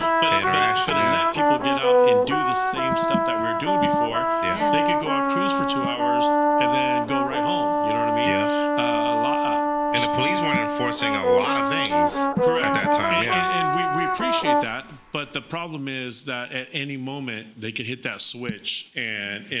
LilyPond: \new Staff \with { instrumentName = "trombone" } { \time 4/4 \tempo 4 = 131 e'4 fis'4 e'4 d'8 cis'8 | b4 fis'4 e'2 | d'4 e'4 d'4 cis'4~ | cis'4 d'2~ d'8 cis'8 |
d'1~ | d'1 | cis'8 b8 cis'4 d'8 cis'8 b8 cis'8 | d'8 e'8 fis'2 e'8 d'8 | }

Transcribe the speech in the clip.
But The it, but, it, interaction, but it let people get out and do the same stuff that we were doing before. Yeah. Yeah. They could go out cruise for two hours and then go right home. You know what I mean? Yeah. Uh, a lot. Uh, And the police weren't enforcing a lot of things Correct. at that time. And, yeah. and, and we, we appreciate that, but the problem is that at any moment they could hit that switch and, and